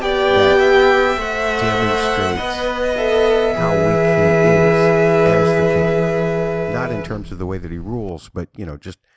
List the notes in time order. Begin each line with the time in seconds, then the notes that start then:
0.00 B3 G4 D5 G5
0.58 E5
1.16 A3 C5 F#5
2.36 B3 B4 D#5
2.96 A4 E5
3.53 E3 G#4 B4